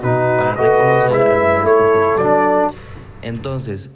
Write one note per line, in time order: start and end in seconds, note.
0.00 0.57 B2
0.00 0.56 D#4
0.00 0.54 F#4
0.00 0.55 B4
0.55 1.09 A3
0.55 1.11 F#4
0.55 1.63 B4
0.55 1.09 D#5
1.09 1.62 G#3
1.09 2.19 E4
1.09 1.66 E5
1.62 2.15 A3
1.62 2.72 A4
1.62 2.17 C#5
2.15 2.69 F#3
2.15 2.74 D4
2.15 2.71 D5